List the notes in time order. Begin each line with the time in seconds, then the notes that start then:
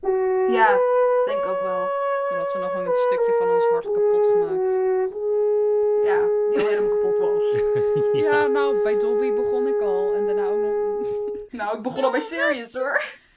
0.03 F#4
0.64 B4
1.28 C#5
2.86 B4
3.17 A#4
3.84 G#4
4.47 F#4
5.11 G#4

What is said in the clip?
Ja, dat denk ik ook wel. Dan had ze nog een stukje van ons hart kapot gemaakt. Ja, die al helemaal kapot was. Ja, nou, bij Dobby begon ik al. En daarna ook nog... Nou, ik begon al bij Sirius hoor.